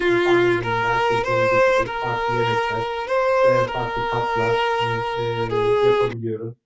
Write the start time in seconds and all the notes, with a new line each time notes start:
0.00 F4
0.62 A#4
1.24 C5
1.85 A#4
3.07 C5
3.67 A#4
5.49 G#4